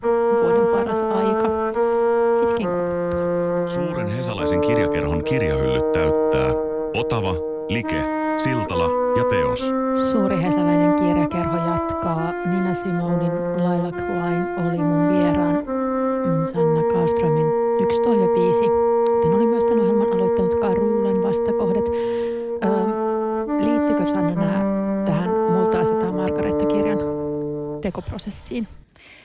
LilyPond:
\new Staff \with { instrumentName = "bassoon" } { \time 4/4 \tempo 4 = 69 ais4 a4 ais4 f4~ | f4 d4 dis2~ | dis4 dis'4 b4 c'4 | d'4 e'4 f'4 f4 |
f'4 d'4 c'4 ais4~ | ais1~ | ais2 a4 d'4 | g4 a4 d2 | }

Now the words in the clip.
vuoden paras aika. Hetken kuluttua. Suuren hesalaisen kirjakerhon kirjahyllyt täyttää Otava, Like, Siltala ja Teos. Suuri hesalainen kirjakerho jatkaa. Nina Simonin Laila Quine oli mun vieraan mm, Sanna Kaaströmin yksi toivebiisi, kuten oli myös tämän ohjelman aloittanut Karuulan vastakohdat. Öö, liittyykö Sanna nämä tähän Multa asetaa Margaretta-kirjan tekoprosessiin?